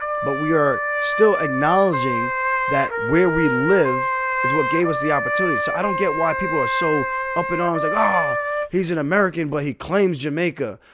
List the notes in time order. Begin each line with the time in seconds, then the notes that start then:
0.00 D5
1.92 C5
2.90 A#4
3.84 C5
4.83 D5
5.81 C5
7.73 D5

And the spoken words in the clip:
But we are still acknowledging that where we live is what gave us the opportunity. So I don't get why people are so up in arms like, oh, he's an American, but he claims Jamaica.